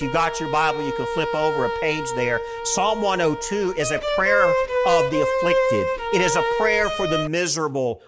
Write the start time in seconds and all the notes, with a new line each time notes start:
0.00 A#4
3.79 D#5
4.02 D5
4.24 C5
4.68 B4
5.11 C5
5.97 A#4
6.84 D#5